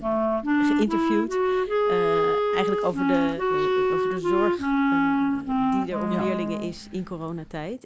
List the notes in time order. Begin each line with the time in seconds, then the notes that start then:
0.00 A3
0.43 D4
0.87 E4
1.27 F#4
1.66 G#4
2.92 C#4
3.36 F#4
4.21 F4
4.58 C#4
5.44 C4
5.88 G#3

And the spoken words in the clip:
geïnterviewd. Uh, eigenlijk over de, uh, over de zorg uh, die er om ja. leerlingen is in coronatijd.